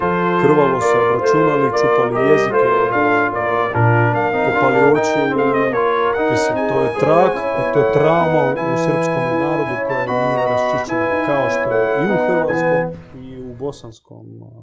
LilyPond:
<<
  \new Staff \with { instrumentName = "trumpet" } { \time 4/4 \tempo 4 = 149 c''2 d''4 c''4~ | c''16 d''4 dis''4 c''4 f''8.~ | f''16 d''4 ais'4 f''4.~ f''16~ | f''16 g''4 f''8 dis''8 cis''4 fis''8.~ |
fis''16 gis''2. fis''8.~ | fis''4~ fis''16 gis''2~ gis''8.~ | gis''8 a''8 b''8. ais''16 b''4 gis''4~ | gis''4 fis''2 gis''4 | }
  \new Staff \with { instrumentName = "horn" } { \time 4/4 a'2 ais'4 c''4~ | c''16 ais'2 c''8 ais'8 a'8.~ | a'16 ais'4 f'4 ais'4.~ ais'16~ | ais'4~ ais'16 c''4 ais'4.~ ais'16~ |
ais'16 gis'8 ais'8 c''4 cis''4.~ cis''16~ | cis''16 b'2.~ b'8. | cis''4 dis''2 b'4 | cis''2 b'2 | }
  \new Staff \with { instrumentName = "trombone" } { \time 4/4 f'1~ | f'4~ f'16 g'4 f'4.~ f'16~ | f'4~ f'16 d'4. dis'8 f'8 d'16~ | d'16 dis'4 c'4 f'4 dis'8.~ |
dis'4~ dis'16 gis'8 fis'8 e'4.~ e'16~ | e'16 dis'4 e'2~ e'8.~ | e'4 fis'2 e'4~ | e'2 dis'4 b4 | }
  \new Staff \with { instrumentName = "tuba" } { \time 4/4 f2 ais4 a4~ | a16 ais4 g4 a4 d'8.~ | d'16 ais4 ais,4 ais8 c'8 d'8 ais16~ | ais16 dis'4 a4 ais4 dis'8 cis'16~ |
cis'16 c'8 ais8 gis4 cis'8 b8 a8.~ | a16 b4 e4.~ e16 e'4 | cis'4 b2 e'8 dis'8 | cis'8 b8 a4 b4 e4 | }
>>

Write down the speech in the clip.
Krvavo se obračunali, čupali jezike, Mm. kopali oči i mislim, to je trak i to je trauma u, srpskom narodu koja nije raščišćena kao što je i u hrvatskom i u bosanskom